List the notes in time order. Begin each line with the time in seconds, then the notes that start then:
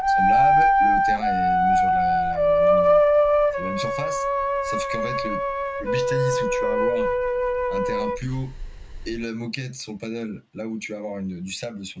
0.00 G5
1.19 F#5
2.35 D5
3.52 C#5
5.84 B4